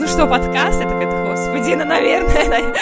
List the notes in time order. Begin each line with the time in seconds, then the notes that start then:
0.00 F3 C4 A4 F5
1.85 A#3 C#4 A#4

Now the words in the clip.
ну что, подкаст? Я такая, господи, ну, наверное,